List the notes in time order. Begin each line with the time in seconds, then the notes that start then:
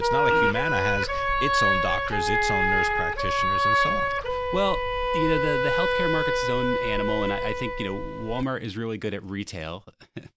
0.00 A#4
0.54 B4
1.07 C#5
2.11 G#4
3.16 C#5
4.23 B4